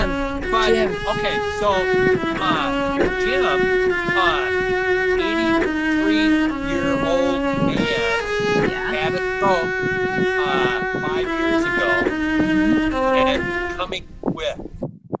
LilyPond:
\new Staff \with { instrumentName = "cello" } { \time 4/4 \tempo 4 = 139 cis'4 fis'4 gis'2 | fis'4 e'8 dis'8 cis'4 fis'4~ | fis'4 f'4 fis'2 | e'4 dis'2 cis'4~ |
cis'2 ais'4 gis'4 | fis'1~ | fis'2 e'4 f'4 | dis'2 c'4 f'4 | }